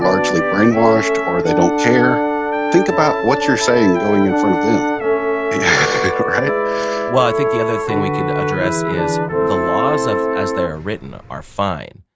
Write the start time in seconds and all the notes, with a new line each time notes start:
0.00 B3 D4 F#4 D5
0.37 D4 G4
0.71 A3 C#4 A4 E5
1.44 D4 F#5
2.52 G5
2.87 C#4 E4 A5
3.27 D4
3.57 E4
3.94 G5
4.28 D4 F#5
5.00 A3 C#4 E5
5.72 F#4 B4 D5
6.42 G#3 E4
7.15 A3 A4 C#5
7.86 D3 F#4 B4
8.57 E3 E4 G#4
8.94 D4
9.28 A3 C4 E4 A4